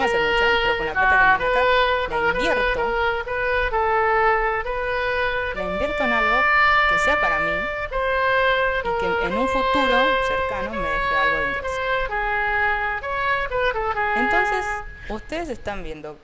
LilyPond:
\new Staff \with { instrumentName = "oboe" } { \time 4/4 \tempo 4 = 129 ais'2 fis'4 b'4~ | b'8 ais'8 b'4 ais'4 b'4 | a'2 b'2 | d''1~ |
d''4 c''2 ais'4 | c''2. cis''4~ | cis''4 c''4 gis'2 | cis''4 b'8 a'8 gis'2 | }